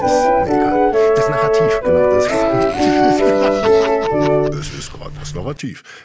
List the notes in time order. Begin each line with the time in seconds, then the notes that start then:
0.00 B3 D4 B4 G5
0.23 C#4 E4
0.46 D4 F#4 A4 F#5
0.69 G#4 B4
0.90 A3 A4 C#5 E5
1.81 B3 F#4 B4 D5
2.28 C#4 E4 A4 E5
2.49 G4
2.71 D4 F#4 F#5
3.17 G3 B4 E5
3.62 A3 C#4 A4
4.09 D3 F#4 D5